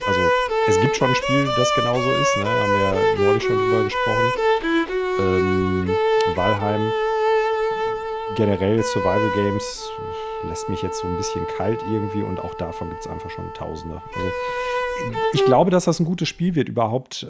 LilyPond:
\new Staff \with { instrumentName = "violin" } { \time 4/4 \tempo 4 = 123 b'4 a'4 b'8 cis''8 d''4 | cis''4 b'4 a'8 g'8 fis'4 | b'4 a'8 e'8 fis'2 | a'4 b'8 a'2~ a'8~ |
a'2 b'2 | a'1~ | a'1~ | a'4 b'2 a'8 g'8 | }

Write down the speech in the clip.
Also, es gibt schon ein Spiel, das genauso ist, ne? Haben wir ja neulich schon drüber gesprochen. Ähm, Valheim generell Survival Games lässt mich jetzt so ein bisschen kalt irgendwie und auch davon gibt es einfach schon Tausende. Also ich glaube, dass das ein gutes Spiel wird überhaupt.